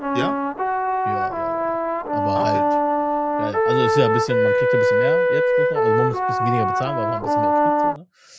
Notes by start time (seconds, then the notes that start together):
0.00 C#4
0.58 F#4
1.31 E4
2.06 D4
3.53 A4
4.28 B4
5.74 A4
6.12 F#4
6.85 E4
7.25 D4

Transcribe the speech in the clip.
Ja? Ja, ja, ja, ja. Aber okay. halt, ja, ja. Also es ist ja ein bisschen, man kriegt ja ein bisschen mehr jetzt, muss man. Also man muss ein bisschen weniger bezahlen, weil man ein bisschen mehr kriegt, so, ne?